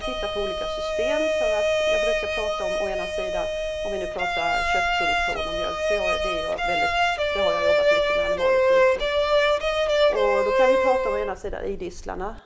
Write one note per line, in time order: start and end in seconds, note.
0.00 4.18 D#5
4.18 5.35 F5
5.35 6.55 D#5
6.58 7.18 F5
7.18 8.37 D5
8.37 8.97 C5
8.99 9.59 D5
9.60 9.88 D#5
9.88 10.15 D5
10.15 11.35 C5